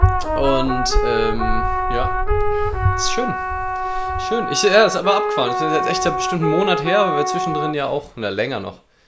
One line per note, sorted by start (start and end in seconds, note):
0.00 0.23 F#4
0.24 0.43 D#4
0.43 0.66 E4
0.67 0.90 F#4
0.90 1.36 G#4
1.38 2.27 F#4
2.27 2.72 G#4
2.73 5.02 F#4
5.03 5.46 G#4
5.46 6.37 F#4
6.41 6.84 G#4
6.84 7.76 F#4